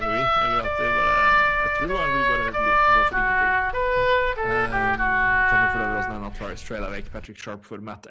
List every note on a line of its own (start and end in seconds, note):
0.00 0.62 E5
0.63 1.88 D5
1.88 2.50 C#5
2.53 3.11 D5
3.11 3.73 F#4
3.73 4.35 B4
4.36 4.67 A4
4.70 4.97 G4
4.97 6.22 F#4